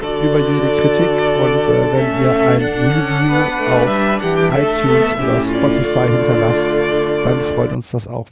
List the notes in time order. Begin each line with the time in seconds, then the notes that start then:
0.00 D3 F#4 A4 D5
1.94 A3 C#4 E5
2.57 D4 F#5
2.93 C#4
3.26 B3 B4
3.57 A3
3.86 G3 E5
4.19 E3 G4 F#5
4.35 G5
4.49 A4 E5
4.56 A3
4.85 B3
5.17 A2 C#4 G4
5.47 F4 D5
5.81 D3 A3